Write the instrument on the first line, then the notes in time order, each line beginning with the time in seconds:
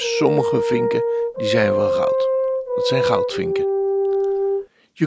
horn
0.00 A#4
1.34 C5
2.66 B4
3.30 G4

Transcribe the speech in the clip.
sommige vinken die zijn wel goud. Dat zijn goudvinken. Je